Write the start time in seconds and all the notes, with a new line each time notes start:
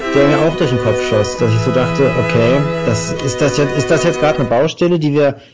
0.00 C4 E4 G4 E5
0.25 A4
0.42 B3 B4 D#5
0.49 F#4
1.37 E3 G#4 E5
3.14 B3 F#4 D#5